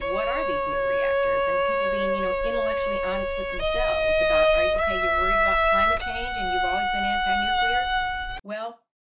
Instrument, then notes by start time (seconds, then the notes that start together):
violin
0.01 C#5
3.59 D#5
4.79 E5
6.00 F#5